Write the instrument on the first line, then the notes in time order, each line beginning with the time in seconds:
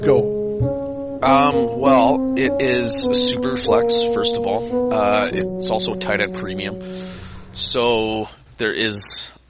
tuba
0.00 G#3
0.61 C#4
1.24 C4
1.51 A#3
1.82 C4
2.44 C#4
3.02 B3
3.65 A#3
4.70 B3
5.31 F#3